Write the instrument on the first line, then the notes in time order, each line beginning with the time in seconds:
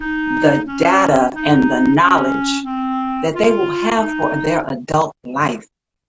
clarinet
0.00 D#4
0.65 C#4
1.33 D#4
1.97 C#4
2.63 C4
3.33 F4
3.97 D#4